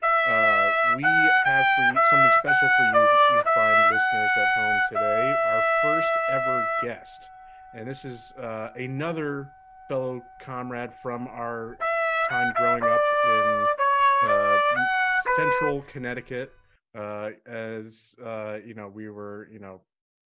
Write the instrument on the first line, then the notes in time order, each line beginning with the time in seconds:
trumpet
0.01 E5
1.02 F#5
1.44 G5
1.94 E5
2.46 F#5
2.93 D5
3.45 E5
3.91 F#5
4.94 E5
6.89 F#5
11.80 E5
12.29 F#5
12.55 E5
12.81 D5
13.77 C#5
14.27 D5
14.75 F#5
15.25 B4